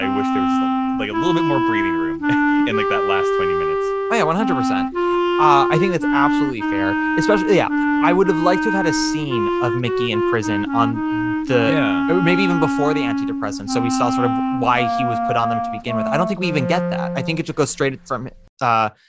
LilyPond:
\new Staff \with { instrumentName = "clarinet" } { \time 4/4 \tempo 4 = 110 c'2 e'2 | d'4 g'2. | c'4 f'2 d'4 | dis'2 d'4 dis'4~ |
dis'4 f'4 fis'8 f'8 dis'8 cis'8 | dis'4 cis'2.~ | cis'4 c'2 ais4~ | ais4 a4 f2 | }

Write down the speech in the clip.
i wish there was just a, like a little bit more breathing room in like that last 20 minutes. Oh yeah, one hundred percent. Uh, I think that's absolutely fair. Especially, yeah, I would have liked to have had a scene of Mickey in prison on the yeah maybe even before the antidepressants. So we saw sort of why he was put on them to begin with. I don't think we even get that. I think it just goes straight from uh,